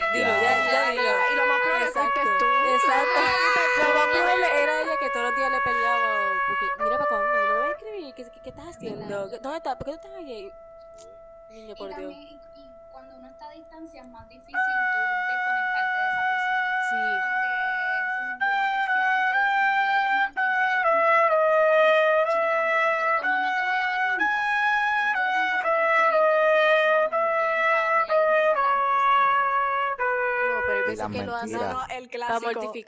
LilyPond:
\new Staff \with { instrumentName = "trumpet" } { \time 4/4 \tempo 4 = 62 e''4 b'4 cis''4 b'4~ | b'4 cis''2 d''4 | e''1~ | e''2. fis''4~ |
fis''2. g''8 fis''8 | g''4 fis''8 e''8 dis''4 e''4 | fis''4 gis''4 fis''8 e''8 dis''4 | e''4 dis''8 cis''4. b'4 | }